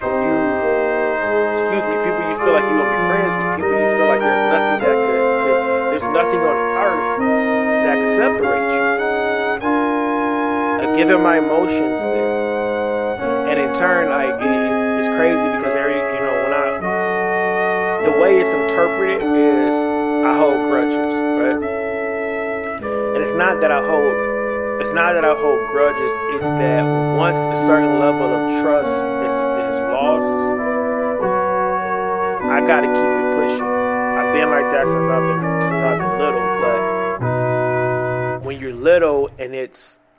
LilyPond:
<<
  \new Staff \with { instrumentName = "trumpet" } { \time 4/4 \tempo 4 = 50 c''2 d''4 dis''8 g''8 | f''4 cis''4 dis''4 f''8 fis''8 | gis''4 fis''2. | gis''4 e''4 dis''4 e''4 |
fis''2 e''4 d''4~ | d''4 cis''4 fis''2~ | fis''4 d''4 cis''4 b'4 | d''4 cis''8 d''16 e''16 cis''4 b'4 | }
  \new Staff \with { instrumentName = "horn" } { \time 4/4 g'4 gis'2 ais'4 | c''4 ais'4. gis'4. | ais'2 c''4 cis''4 | dis''4 cis''4 a'2~ |
a'2. b'4~ | b'4 a'2. | cis''4 fis'8 b'4 ais'8 fis'4 | b'4. ais'16 gis'16 ais'4 fis'4 | }
  \new Staff \with { instrumentName = "trombone" } { \time 4/4 dis'2 f'4 dis'8 d'8 | c'4 f'4 dis'4 cis'8 dis'8 | f'4 dis'2 cis'4 | gis'2 fis'4 cis'4 |
d'2 e'2~ | e'2 d'2 | cis'4 d'8 e'8 fis'4 d'4 | fis'4 g'8 cis'8 fis'8 e'8 dis'4 | }
  \new Staff \with { instrumentName = "tuba" } { \time 4/4 c'8 ais8 gis4 g8 f8 g4 | a4 ais4 c'4 cis'4 | d'4 dis'4 gis4 ais4 | c'4 cis'4 fis4 a4 |
d'2 cis'4 gis4~ | gis4 a4 d4 d'4 | ais4 b4 fis4 b4~ | b4 e4 fis4 b,4 | }
>>